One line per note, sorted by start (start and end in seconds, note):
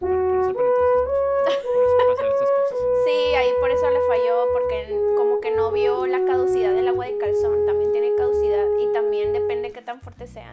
0.01 0.54 F#4
0.54 1.06 B4
1.06 1.60 C#5
1.63 2.17 B4
2.17 2.71 C#5
2.71 4.87 B4
4.87 5.41 G#4
5.42 5.69 A4
5.69 5.94 G#4
5.94 7.02 F#4
7.05 9.75 G#4